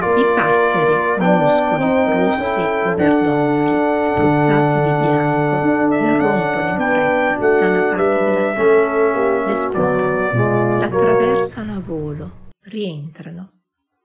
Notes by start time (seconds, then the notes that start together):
0.00 A#3 F4 A#4 D5
1.20 B3 D4 D5 G5
1.78 C4 D#4 C5
2.06 A#4
2.37 C#4 E4 A4
2.97 D4 F#5
4.16 D3
5.61 D4
5.91 E5
6.18 C#4 F#5
6.77 B3 B4 G5
7.35 A3 F#4 F#5
7.95 G3 B4 E5
8.56 A3 C#4 A4
9.13 A#3 G4
9.47 F#4
9.73 F#3 B3 D5
10.32 B2 G#3 F4
10.90 F#3 A#3 F#4 C#5